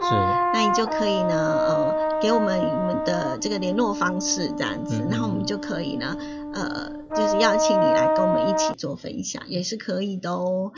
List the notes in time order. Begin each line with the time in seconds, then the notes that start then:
0.00 F4
0.87 D#4
3.37 D4
7.10 D#4